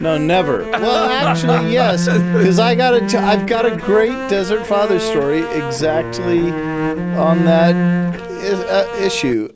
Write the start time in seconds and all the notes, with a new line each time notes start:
0.01 C4
0.32 B3
0.60 A3
1.18 E3
1.75 F3
2.90 G3
3.50 A3
3.80 B3
4.06 C4
4.38 A#3
4.66 A3
5.22 A#3
5.79 A#2
6.39 D#3
6.96 F3
8.16 A#3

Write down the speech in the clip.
No, never. Well, actually, yes, because I got a, t- I've got a great Desert Father story exactly on that uh, issue.